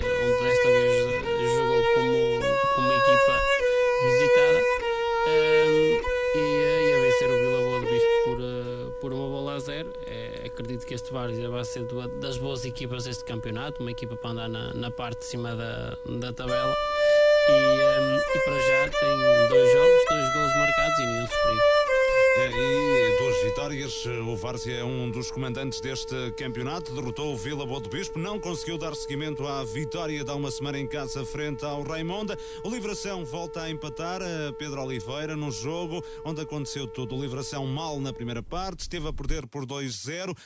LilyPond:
\new Staff \with { instrumentName = "violin" } { \time 4/4 \tempo 4 = 50 b'4 ais'4 cis''4 b'4 | ais'4 b'4. ais'8 b'4~ | b'1~ | b'4.~ b'16 d''4. c''8 d''16~ |
d''16 b'8 e''4 d''8 c''8 b'4 a'16~ | a'1~ | a'1~ | a'1 | }